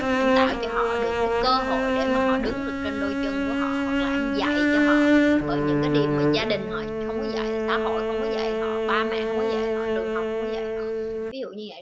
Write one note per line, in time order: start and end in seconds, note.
0.00 0.49 C4
0.51 1.45 A#3
1.45 2.44 C4
2.49 4.42 C#4
4.42 5.40 D4
5.40 6.38 D3
6.41 11.32 A3